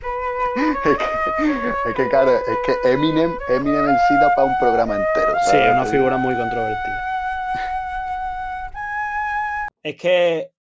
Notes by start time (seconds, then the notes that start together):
0.02 B4
0.73 C#5
0.97 D#5
1.47 C#5
1.94 B4
3.39 C#5
3.64 D#5
3.87 F5
4.35 F#5
4.86 D#5
5.33 F5
5.80 F#5
8.73 G#5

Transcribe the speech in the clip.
es, que, es que, claro, es que Eminem, Eminem en sí da para un programa entero. Sí, es una figura muy controvertida. Es que,